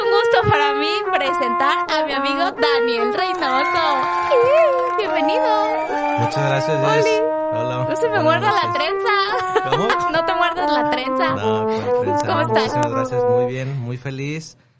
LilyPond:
\new Staff \with { instrumentName = "trombone" } { \time 4/4 \tempo 4 = 142 ais'4 gis'4. fis'8 f'4~ | f'8 dis'8 cis'4 ais'4 gis'8 fis'8 | f'1 | dis'2 d'4 dis'4~ |
dis'1 | f'4 g'4 fis'4 g'8 f'8 | e'4 d'4 c'4 a4 | b8 d'8 e'8 a8 d'8 c'8 b4 | }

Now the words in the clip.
un gusto para mí presentar a mi amigo Daniel Reynoso. Bienvenido. Muchas gracias. Oli. Hola. No se me muerda la trenza. ¿Cómo? No te muerdas la trenza. No, ¿cuál trenza? ¿Cómo No, estás? Muchísimas gracias, muy bien, muy feliz.